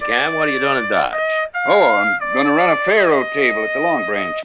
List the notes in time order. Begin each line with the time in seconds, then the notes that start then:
0.00 D5
1.11 D#5
1.53 F5
2.20 D5
2.95 D#5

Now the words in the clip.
Cam, what are you doing in Dodge? Oh, I'm going to run a faro table at the Long Branch,